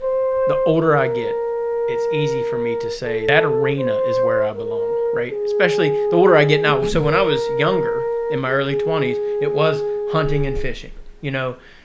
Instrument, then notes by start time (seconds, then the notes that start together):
horn
0.00 C5
0.77 A#4
3.03 A4
3.77 C5
4.54 A#4
5.28 G#4
6.94 A#4
8.46 G#4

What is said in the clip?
the older I get, it's easy for me to say that arena is where I belong, right? Especially the older I get now. So when I was younger, in my early 20s, it was hunting and fishing. You know,